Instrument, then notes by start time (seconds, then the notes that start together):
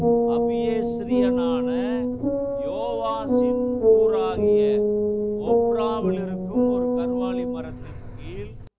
tuba
0.00 A#3
1.09 B3
2.22 C#4
3.28 B3
3.80 A3
4.36 G#3
5.46 A#3
6.01 F#3
6.53 B3